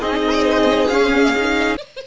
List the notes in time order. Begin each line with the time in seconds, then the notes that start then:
0.00 C4 D#4 G#4 D#5
0.88 C#4 F5
1.35 D#4